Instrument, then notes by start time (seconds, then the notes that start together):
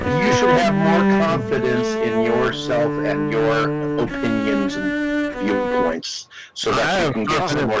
cello
0.03 B3
0.62 G3
1.26 A3
2.51 D3
4.10 C#4
4.70 D4
5.33 B3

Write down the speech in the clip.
Like, you should have more confidence in yourself and your opinions and viewpoints, so I that you have can get some confidence more.